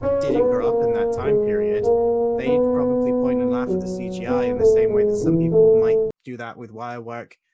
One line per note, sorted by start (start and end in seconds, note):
0.01 0.32 C#4
0.34 0.61 B3
0.61 1.22 A#3
1.23 1.83 G#3
1.83 2.44 A#3
2.45 3.67 B3
3.67 4.27 F#3
4.27 4.58 B3
4.58 4.88 A3
4.88 5.19 G#3
5.23 5.51 E3
5.51 6.11 A3